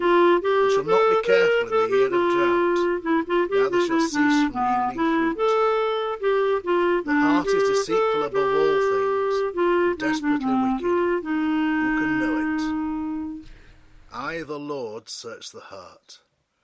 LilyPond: \new Staff \with { instrumentName = "clarinet" } { \time 4/4 \tempo 4 = 143 f'4 g'4 a'4 ais'4 | a'8 g'8 f'2~ f'16 e'8 f'16~ | f'16 g'8 f'8 e'8 d'4 b4 e'16~ | e'8. a'2 g'4 f'16~ |
f'8. d'4 g'4 a'4 g'16~ | g'2~ g'8. f'4 dis'16~ | dis'16 d'8 c'4 f'4 dis'4~ dis'16~ | dis'1 | }